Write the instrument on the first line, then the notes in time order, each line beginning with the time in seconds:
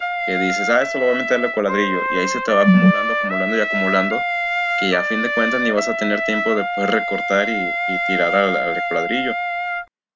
trumpet
0.00 F5
0.80 E5
1.67 C5
2.48 D5
3.30 E5
4.11 F5
4.92 D5
5.76 E5
6.56 F5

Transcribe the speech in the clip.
que dices, ah, esto lo voy a meter al ecoladrillo, y ahí se te va acumulando, acumulando y acumulando, que ya a fin de cuentas ni vas a tener tiempo de poder recortar y, tirar al, al Entonces,